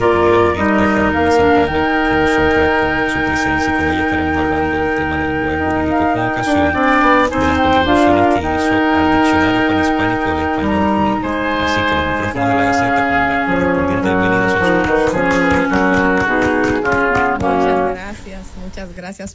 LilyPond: <<
  \new Staff \with { instrumentName = "flute" } { \time 4/4 \tempo 4 = 107 d''4 dis''4 f''4 g''4~ | g''1~ | g''2~ g''8 f''8 g''4~ | g''4 gis''8 g''8 f''4 g''4~ |
g''2. ais''4 | gis''2 f''2 | cis''4 ais'4. b'8 cis''8 b'8 | ais'4 gis'2 fis'4 | }
  \new Staff \with { instrumentName = "oboe" } { \time 4/4 ais'1~ | ais'1~ | ais'1 | d''4 c''4. ais'4.~ |
ais'1 | c''2 gis'2~ | gis'4 fis'2 gis'4 | fis'2 f'4 cis'4 | }
  \new Staff \with { instrumentName = "clarinet" } { \time 4/4 f'4 dis'4. d'8 dis'4~ | dis'1~ | dis'1 | d'4 dis'4 f'4 dis'4~ |
dis'1~ | dis'2 cis'2~ | cis'2 dis'4 cis'4~ | cis'4 dis'4 cis'8 b8 ais4 | }
  \new Staff \with { instrumentName = "bassoon" } { \time 4/4 ais4 g4 ais4 dis4~ | dis1~ | dis2 dis'4. d'8 | c'8 b8 c'4 d'4 dis'4~ |
dis'2. g4 | gis2 cis2 | f4 fis4 f8 dis8 f4 | fis4 b,4 cis4 fis,4 | }
>>